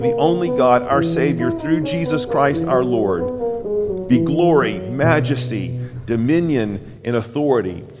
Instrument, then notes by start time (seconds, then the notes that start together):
tuba
0.00 A#3
0.45 B3
0.91 E3
1.39 E4
1.59 D#4
1.82 C#4
2.04 B3
2.28 A#3
2.51 E3
2.68 F#3
3.18 B3
3.39 A#3
3.63 G#3
3.87 F#3
4.11 E3
4.55 F#3
5.02 B2